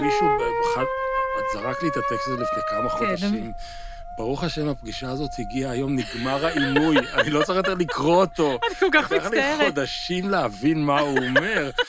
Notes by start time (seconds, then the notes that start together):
0.00 G#4
0.38 A#4
0.78 C5
1.60 C#5
2.37 D#5
3.15 F5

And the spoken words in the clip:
מישהו, את זרק לי את הטקסט הזה לפני כמה כן, חודשים. ברוך השם, הפגישה הזאת הגיעה היום, נגמר העינוי, אני לא צריך יותר לקרוא אותו. אני כל כך לקח לי מצטערת. חודשים להבין מה הוא אומר,